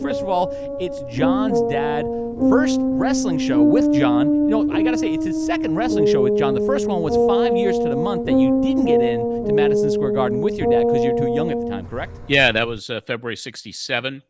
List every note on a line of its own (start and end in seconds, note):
0.00 1.18 C#4
1.20 1.49 C4
1.49 2.37 A#3
2.39 3.51 C4
3.51 4.69 D4
4.72 5.89 D#4
5.89 7.06 G#3
7.07 8.25 A#3
8.28 8.84 C4
8.84 9.42 A#3
9.42 10.60 G#3
10.60 11.78 A#3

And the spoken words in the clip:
First of all, it's John's dad first wrestling show with John. You know, I got to say, it's his second wrestling show with John. The first one was five years to the month that you didn't get in to Madison Square Garden with your dad because you were too young at the time, correct? Yeah, that was uh, February 67.